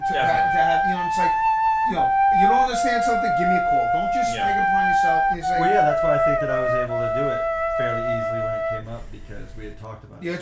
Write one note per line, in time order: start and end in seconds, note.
0.00 0.94 G5
0.94 1.93 A5
1.95 2.69 G5
2.70 4.37 F5
4.37 5.35 G5
5.40 5.89 F#5
5.89 6.37 E5
6.37 6.87 D#5
6.87 8.84 E5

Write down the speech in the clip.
To, have, to have, you know, it's like, you know, you don't understand something, give me a call. Don't just Yeah. take it upon yourself. You say, Well, yeah, that's why I think that I was able to do it fairly easily when it came up because we had talked about you it.